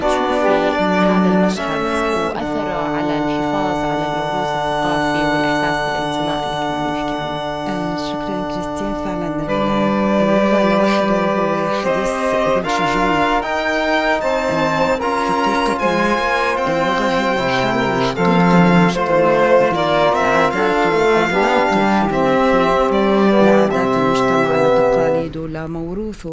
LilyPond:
<<
  \new Staff \with { instrumentName = "violin" } { \time 4/4 \tempo 4 = 76 d''2 e''4 fis''4~ | fis''1~ | fis''1 | d''2. dis''4 |
f''4 g''4 a''4 ais''4 | gis''4 g''2 f''4 | c''4 d''8 e''8 f''2 | e''4 d''4 e''2 | }
  \new Staff \with { instrumentName = "saxophone" } { \time 4/4 fis'8 g'8 a'2.~ | a'1~ | a'1 | b'2. c''4 |
ais'2 c''4 ais'4 | c''2~ c''8 ais'8 a'4 | c''4 ais'4 a'4 g'4~ | g'1 | }
  \new Staff \with { instrumentName = "trombone" } { \time 4/4 d'2 cis'4 d'4~ | d'1~ | d'1~ | d'4 g'2. |
f'4 dis'2 f'4~ | f'2 e'4 c'4 | f'2. d'4 | c'4. b8 c'4 b4 | }
  \new Staff \with { instrumentName = "cello" } { \time 4/4 b4 fis4 a4 d4~ | d1~ | d1 | g2. c'4 |
d'4 dis'4 c'4 cis'4 | gis8 ais8 c'4 c4 f4 | a4 ais8 c'8 d'8 a8 b8 g8 | c'4 g4 c2 | }
>>